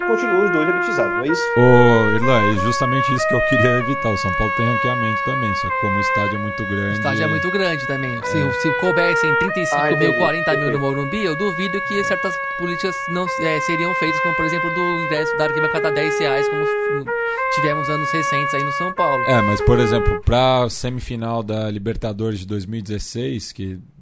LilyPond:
\new Staff \with { instrumentName = "trumpet" } { \time 4/4 \tempo 4 = 95 f'2 ais'4. c''8 | cis''4 dis''4 cis''2~ | cis''4 c''4 cis''2~ | cis''4 b'4 ais'4 dis''4~ |
dis''4 cis''2.~ | cis''4 c''2. | ais'4 gis'2 ais'8 c''8 | cis''2 c''4 gis'4 | }